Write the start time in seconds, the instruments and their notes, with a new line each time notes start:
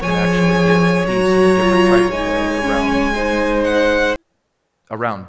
0.00 cello F3, viola G#4, violin C#5 G#5
1.06 cello F#3, viola F#4, violin A#5
1.60 viola F4
2.09 cello G#3, viola D#4, violin G#5
2.61 viola C#4
3.15 viola D#4, violin C5
3.64 violin F#5